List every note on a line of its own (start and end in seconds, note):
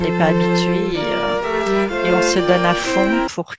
0.00 0.94 F3
0.00 1.41 F4
0.00 0.92 A4
0.00 0.92 C5
0.93 1.43 A#3
0.93 1.89 A#4
0.93 1.41 D5
1.41 1.65 A3
1.41 1.88 G4
1.41 1.88 E5
1.65 1.89 G3
1.88 2.34 A3
1.88 2.83 F4
1.88 2.36 C5
1.88 2.35 F5
2.34 2.81 A#3
2.34 2.84 D5
2.34 3.28 G5
2.84 3.28 C4
2.84 3.28 E4
2.84 3.08 C5
3.10 3.28 A#4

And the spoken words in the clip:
n'est pas habitué et, et, on se donne à fond pour